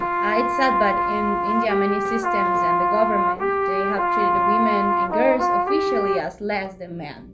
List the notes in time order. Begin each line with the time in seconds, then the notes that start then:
0.00 F4
1.69 G4
2.23 F4
3.39 G4
3.97 F4
5.10 D#4
5.38 F4
5.66 G4